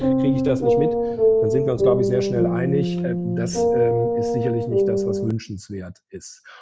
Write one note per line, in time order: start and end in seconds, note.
0.00 0.59 C4
0.61 1.17 A#3
1.17 1.75 A3
1.78 2.35 G3
2.35 3.53 F3
3.54 4.70 A#3
4.70 5.29 G3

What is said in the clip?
kriege ich das nicht mit. dann sind wir uns, glaube ich, sehr schnell einig, äh, das ähm, ist sicherlich nicht das, was wünschenswert ist.